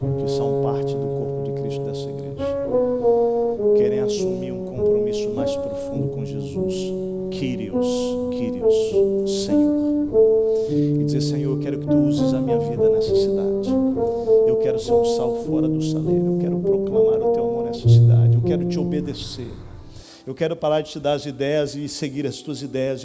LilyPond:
\new Staff \with { instrumentName = "tuba" } { \time 4/4 \tempo 4 = 101 cis1 | cis'8 b8 ais4 gis4 fis4 | gis4 cis'4 cis4 fis4~ | fis4 b4. a8 g4 |
d'4 a4 d2 | d'8 c'8 ais8 a8 g4 c'8 ais8 | a4 ais4 dis4 f4 | g8 a8 ais4 ais,4 f4 | }